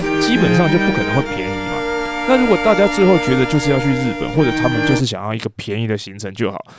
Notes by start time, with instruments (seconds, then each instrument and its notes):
0.00 cello D#3, viola D#4, violin G4 G5
0.33 cello F3, violin G#4
0.65 cello G3, violin A#4
0.97 cello G#3
1.24 cello A#3, viola D4, violin F5
4.38 cello D#3, viola D#4, violin G5
4.71 viola D4